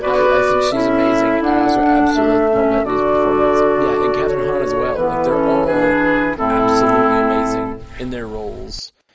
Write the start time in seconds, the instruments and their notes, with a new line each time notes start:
0.00 bassoon B3, clarinet F#4, oboe B4, flute D5
0.71 bassoon C#4, clarinet E4, oboe A4, flute E5
1.41 bassoon D4, flute F#5
1.78 clarinet D4
2.14 bassoon A3, flute E5
2.50 clarinet C#4
2.84 bassoon D3, clarinet F#4, flute D5
4.26 flute C#5
4.95 bassoon E3, clarinet B3, flute B4
5.30 clarinet C#4, flute A4
5.65 clarinet D4, oboe G#4, flute B4
6.36 bassoon A2, clarinet C4, oboe E4, flute A4